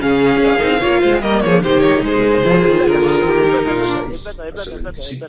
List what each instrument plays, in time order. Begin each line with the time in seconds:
0.00 cello C#3, viola C#4, violin G#4 F5
0.37 cello C#4
0.58 cello C4, viola D#4
0.79 cello A#3, viola F4, violin C#5
1.01 cello G#3, violin C5
1.21 cello G3, viola A#3, violin A#4 D#5
1.40 cello F3, violin G#4 C#5
1.62 cello D#3, viola D#4, violin G4 C5
1.80 violin C#5
2.02 cello G#3, violin G#4 C5
2.44 cello F3, viola F4
2.65 cello D#3
2.87 cello D3, violin A#4
3.24 cello D#3, violin G4
3.46 viola D#4
3.66 cello A#2, violin F4
3.87 viola D4